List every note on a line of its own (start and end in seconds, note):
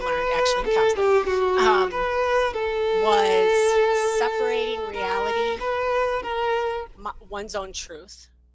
0.00 0.64 B4
0.65 0.96 A4
0.96 1.26 G4
1.26 1.90 F#4
1.91 2.53 B4
2.53 4.92 A4
4.94 5.57 A#4
5.59 6.22 B4
6.22 6.86 A#4